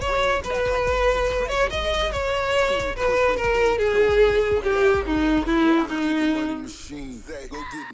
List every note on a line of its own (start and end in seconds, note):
0.00 0.42 C#5
0.43 1.48 B4
1.48 1.69 C#5
1.70 2.11 D#5
2.11 2.95 C#5
2.96 3.36 B4
3.36 3.78 A#4
3.78 4.62 G#4
4.63 5.05 G4
5.05 5.46 D#4
5.46 5.88 E4
5.88 6.72 D#4